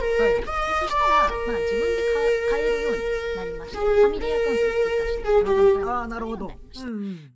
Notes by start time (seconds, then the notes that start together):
0.00 A#4
0.46 D#5
0.89 D5
1.28 A#4
3.74 G#4
4.20 A#4
5.24 G#4
5.45 G4